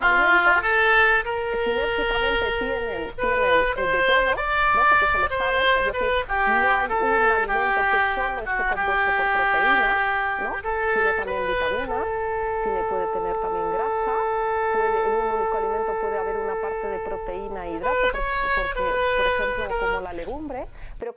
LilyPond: \new Staff \with { instrumentName = "oboe" } { \time 4/4 \tempo 4 = 96 f'4 a'4 ais'2~ | ais'4 b'4 c''4 d''4~ | d''8 c''4 b'8 g'4 a'4 | g'4. fis'8 g'2~ |
g'4 a'4 b'4 a'4~ | a'1~ | a'1~ | a'8 b'8 cis''4 b'4. ais'8 | }